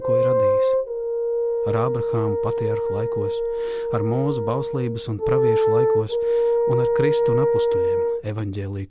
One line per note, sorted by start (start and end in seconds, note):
0.00 0.86 C5
0.86 5.18 A#4
5.18 6.05 A4
6.09 8.24 A#4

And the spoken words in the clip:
ko ir radījis ar Ābrahāmu patriarhu laikos, ar mūzu bauslības un praviešu laikos, un ar Kristu un apstuļiem evaņģēlīja